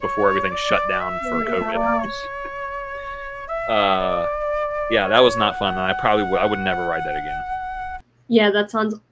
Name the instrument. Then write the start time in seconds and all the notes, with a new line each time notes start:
flute
0.00 C#5
0.50 D5
0.99 E5
1.74 D5
1.98 C#5
3.47 E5
3.99 D5
5.02 C#5
5.49 F#5